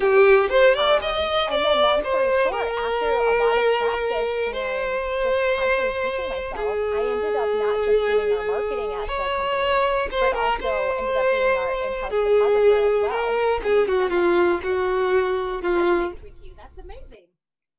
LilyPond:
\new Staff \with { instrumentName = "violin" } { \time 4/4 \tempo 4 = 119 g'4 c''8 d''8 dis''4 d''4 | c''4 ais'2.~ | ais'4 c''2.~ | c''4 gis'2.~ |
gis'2 cis''2 | c''8 ais'8 c''2. | gis'2 ais'4 gis'8 fis'8 | f'4 fis'2 f'4 | }